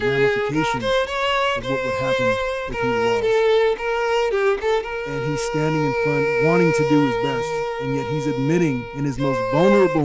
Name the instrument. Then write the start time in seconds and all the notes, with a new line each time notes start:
violin
0.00 G#4
0.53 A#4
0.81 C5
1.06 C#5
1.62 C5
2.72 A#4
3.22 A4
3.78 A#4
4.31 G4
4.60 A4
4.83 A#4
9.18 C5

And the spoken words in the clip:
ramifications of what would happen if he lost. And he's standing in front, wanting to do his best, mm-hmm. and yet he's admitting in his most vulnerable